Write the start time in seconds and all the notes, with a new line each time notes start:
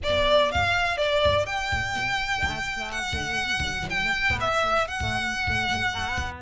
0.03 D5
0.51 F5
0.97 D5
1.45 G5
2.91 F#5
3.89 G5
4.40 E5
4.87 F#5